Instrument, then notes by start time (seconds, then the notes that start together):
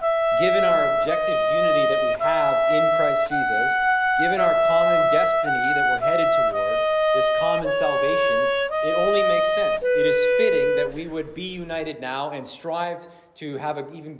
clarinet
0.00 E5
1.07 D#5
2.19 E5
3.29 F#5
4.36 E5
5.45 F#5
6.00 E5
6.52 D#5
7.64 C#5
8.69 D#5
9.81 B4